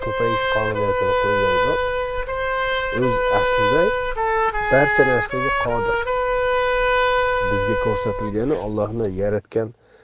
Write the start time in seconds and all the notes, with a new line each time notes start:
0.00 C5
0.74 B4
2.27 C5
3.01 B4
4.15 A4
4.52 G#4
5.30 C#5
5.68 A#4
6.05 B4